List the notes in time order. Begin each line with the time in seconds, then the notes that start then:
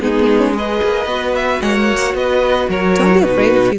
0.00 G#3 B3 D#4 G#4
0.53 G#4 B4 D#5
0.82 A#3
1.05 B3 F#4
1.34 E5
1.61 A#3 C#5 F#5
2.14 B3 B4 D#5
2.68 F#3 A#4 C#5
3.20 B2 D#4 F#4 B4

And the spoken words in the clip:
the people, and don't be afraid if you